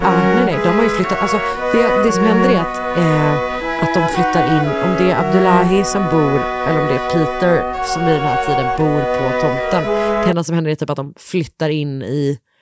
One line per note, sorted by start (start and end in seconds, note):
0.00 0.51 F#3
0.00 0.51 C#4
0.00 0.50 A#4
0.00 0.49 F#5
0.49 1.03 G#3
0.49 1.03 G#4
0.49 1.02 B4
0.49 1.53 E5
1.03 1.55 A#3
1.03 3.61 F#4
1.03 1.54 C#5
1.55 2.07 B3
1.55 2.06 B4
1.55 2.07 D#5
2.07 2.58 F#3
2.07 2.57 A#4
2.07 2.57 C#5
2.57 3.59 B3
2.57 5.16 B4
2.57 3.61 D#5
3.59 4.11 E4
3.59 4.12 E4
3.59 4.14 G#5
4.13 4.64 D#4
4.13 4.65 F#4
4.13 4.63 F#5
4.63 5.15 C#4
4.63 5.16 G#4
4.63 5.66 E5
5.16 5.69 F#3
5.16 9.81 F#4
5.16 5.67 A#4
5.69 7.76 B3
5.69 7.73 B4
5.69 7.76 D#5
7.73 8.79 A#3
7.73 8.77 C#5
7.73 8.79 F#5
8.78 9.58 B3
8.78 10.33 B4
8.78 9.81 D#5
9.58 9.82 A#3
9.81 10.33 G#3
9.81 10.33 G#4
9.81 10.33 E5